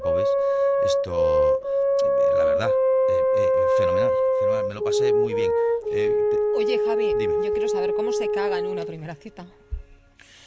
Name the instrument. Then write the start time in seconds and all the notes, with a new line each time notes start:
horn
0.00 C#5
1.08 C5
1.61 C#5
2.63 C5
4.76 G#4
5.29 A#4
5.82 G#4